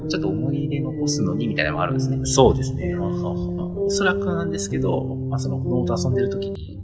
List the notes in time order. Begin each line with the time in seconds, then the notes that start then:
0.00 D#3
0.94 D3
1.87 C3
2.80 F3
3.75 G3
4.70 C3
5.63 F3
6.11 G3